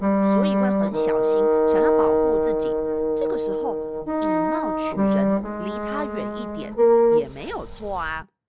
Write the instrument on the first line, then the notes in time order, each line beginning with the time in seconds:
bassoon
0.00 G3
0.91 D#3
4.05 D#4
4.95 G3
5.41 G#3
6.75 A#3